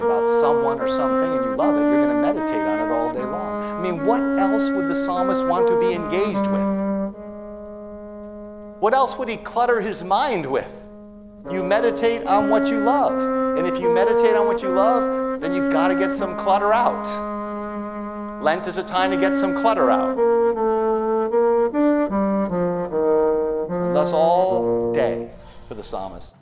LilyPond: \new Staff \with { instrumentName = "bassoon" } { \time 4/4 \tempo 4 = 76 ais4 c'4 d'4 dis'4 | gis4 cis'4. c'8 ais8 gis8 | g4 gis2.~ | gis2~ gis8 cis4 cis'8~ |
cis'8 c'4 ais4 c'4 cis'8~ | cis'8 gis2.~ gis8 | cis'4 c'8 ais8 a4 ais8 d'8 | g8 f8 dis4 f4 ais,4 | }